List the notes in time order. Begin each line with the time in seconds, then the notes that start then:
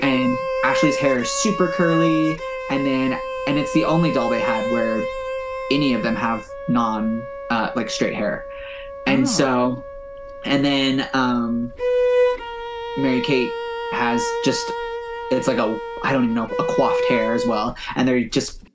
0.00 C5
1.20 C#5
2.38 C5
6.47 C#5
11.78 B4
12.38 A#4
16.48 B4